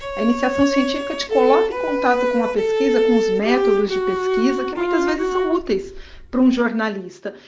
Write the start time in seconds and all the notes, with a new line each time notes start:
0.00 C#5
1.29 A4
1.71 B4
2.56 A4
3.42 G4
3.89 F#4
4.75 F4
5.18 F#4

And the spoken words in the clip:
A iniciação científica te coloca em contato com a pesquisa, com os métodos de pesquisa, que muitas vezes são úteis para um jornalista.